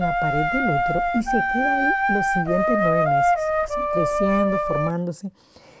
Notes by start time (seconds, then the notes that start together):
0.00 F5
1.25 G5
2.45 D#5
3.05 F5
3.35 D#5
3.68 D5